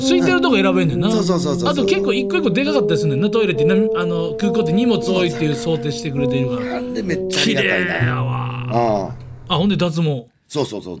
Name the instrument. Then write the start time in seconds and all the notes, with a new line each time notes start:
tuba
0.00 C4
0.90 F3
1.80 G3
2.64 G#3
3.54 A3
4.40 A#3
6.15 B3
7.08 F#3
7.99 B2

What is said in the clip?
空いてるとこ選べんねんな、そうそうそうそうあと結構一個一個でかかったりすんねん。なトイレってなあの空港って荷物多いっていう想定してくれているから。あれめっちゃあ綺りがたい麗なやわ。あああほんで脱毛そうそうそう。